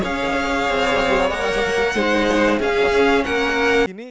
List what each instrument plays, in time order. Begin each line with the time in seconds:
0.00 cello C#4, viola G#4, violin C#5 F5
0.68 cello C4
1.30 cello A#3, viola A#4, violin F#5
1.94 cello G#3, viola D#4, violin C5
2.59 cello C#4, viola C#4, violin G#4 F5
3.24 cello A#3, violin A#4 F#5